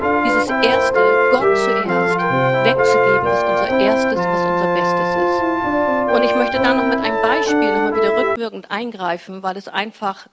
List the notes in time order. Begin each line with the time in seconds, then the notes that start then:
0.00 D4 F4 A4 F5
0.25 B4
0.47 C4 E4 C5 G5
0.70 A#3
0.92 A3 F4 F5
1.39 G3 G4 A#4 E5
1.84 F3 C4 A4 F5
2.09 F4
2.18 A#4 G5
2.29 C3 C5
2.53 E4
2.76 A3 F4 F5
3.22 A#3 D5 G5
3.67 C4 E4 C5
4.14 F3 F4 A5
5.16 F4
5.39 E4
5.63 D4 D5
5.85 C4
6.07 A#3 G5
6.53 C4 E4 C5
6.76 A#4
6.99 C#4 A4 A5
7.47 D4 F#5
7.90 A3 E4 E5
8.18 G4